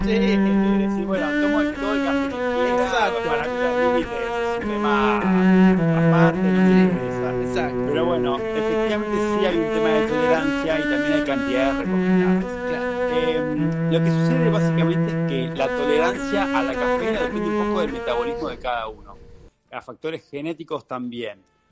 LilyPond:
\new Staff \with { instrumentName = "cello" } { \time 4/4 \tempo 4 = 104 g2 d'4 cis'4 | b4 ais4 b4 ais4 | gis4 fis4 e4 fis4 | b,2~ b,8 a4 gis8~ |
gis8 a4 b8 cis'8 d'4 cis'8~ | cis'8 fis4 b2 e8~ | e2. b4 | cis'4 b8 a16 b16 gis4 ais4 | }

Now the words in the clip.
Sí. De, de decir, bueno, tomo todo el café que quiera. Exacto. Para mí los límites es un tema aparte, no me Sí, interesa. Exacto. Pero bueno, efectivamente sí hay un tema de tolerancia y también hay cantidades recomendadas. Claro. Eh, lo que sucede básicamente es que la tolerancia a la cafeína depende un poco del metabolismo de cada uno, a factores genéticos también.